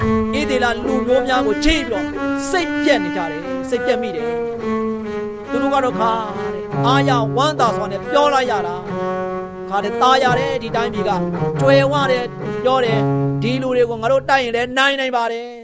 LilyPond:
\new Staff \with { instrumentName = "double bass" } { \time 4/4 \tempo 4 = 140 a4 gis4 a8 b8 cis'8 d'8 | e'8 d'8 cis'4 d'2 | c'8. b4 ais4 a4 gis16~ | gis8. cis'4 fis4 gis4 cis16~ |
cis4.~ cis16 fis4 b4 gis16~ | gis8. fis2~ fis16 ais4 | dis4 gis8 fis8 f8 dis8 cis4 | fis4 gis4 cis2 | }